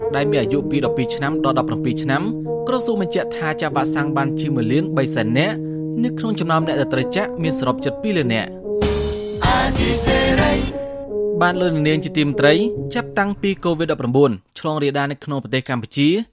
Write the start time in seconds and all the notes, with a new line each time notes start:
0.00 A#3
0.18 G#3
0.42 G3
0.61 D#3
0.83 A#3
1.24 D#3
2.45 A#3
3.71 D#3
6.61 D#4
6.99 B3
7.42 C4
7.79 C#4
8.22 F#3
8.62 G#3
9.47 C#4
9.64 C4
9.86 A#3
10.26 C4
10.70 C#4
11.08 G#3
11.52 C#4
11.89 F#3
12.32 G#3
12.76 C#3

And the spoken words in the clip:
ដែលមានអាយុពី12ឆ្នាំដល់17ឆ្នាំ ក្រសួងបញ្ជាក់ថាចាក់វ៉ាក់សាំងបានជាង1លាន3សែននាក់ នៅក្នុងចំណោមអ្នកដែលត្រូវចាក់មានសរុបជិត2លាននាក់ បានលើនាងជាទីមត្រី ចាប់តាំងពី COVID-19 ឆ្លងរាលដាលនៅក្នុងប្រទេសកម្ពុជា